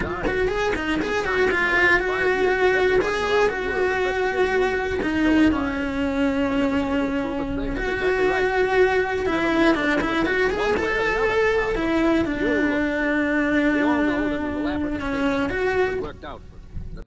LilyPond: \new Staff \with { instrumentName = "cello" } { \time 4/4 \tempo 4 = 120 f'8 fis'8 gis'8 dis'8 gis'8 fis'8 f'4 | fis'2 gis'4 fis'4~ | fis'2 dis'4 cis'4~ | cis'2.~ cis'8 fis'8~ |
fis'2~ fis'8 e'4 d'8 | e'8 fis'8 gis'8 a'2 e'8~ | e'8 d'2.~ d'8~ | d'2 cis'4 fis'4 | }